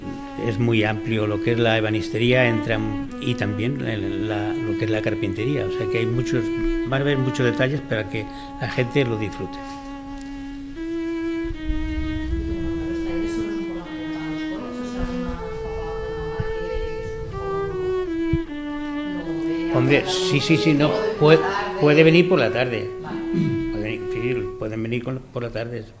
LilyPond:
\new Staff \with { instrumentName = "viola" } { \time 4/4 \tempo 4 = 78 cis'4 e'2 d'8 cis'8 | b4 e'2 fis'4 | e'4 d'4 cis'2~ | cis'2 e'4 dis'4 |
e'2 dis'4 b4 | a'2~ a'8 g'8 fis'8 e'8 | d'4 e'4 fis'8 gis'8 a'8 g'8 | fis'2 e'4 fis'4 | }